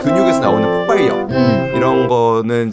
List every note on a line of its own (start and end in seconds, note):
0.00 0.42 C4
0.00 0.87 C4
0.00 0.44 E4
0.00 0.42 E5
0.42 0.85 F3
0.42 0.86 A4
0.42 1.25 D5
0.85 1.27 G3
0.85 1.28 B3
0.85 1.07 G4
1.07 1.27 F4
1.27 1.71 C3
1.27 1.70 C4
1.27 1.69 E4
1.27 2.09 C5
1.69 1.89 C4
1.69 2.09 E4
1.69 2.09 G4
1.89 2.09 A#3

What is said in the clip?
근육에서 나오는 폭발력 음. 이런 거는